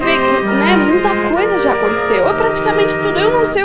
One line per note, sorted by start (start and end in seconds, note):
0.00 0.42 C4
0.00 0.67 G4
0.00 0.45 C5
0.00 1.33 D#5
0.42 0.86 G3
0.42 0.90 A#4
0.67 1.55 F4
0.90 1.33 G#3
0.90 1.35 C5
1.33 2.23 A#3
1.33 3.57 A#4
1.33 2.24 D5
1.55 1.77 G4
1.79 2.22 G#4
2.22 3.57 D#3
2.22 3.57 G4
2.22 3.57 D#5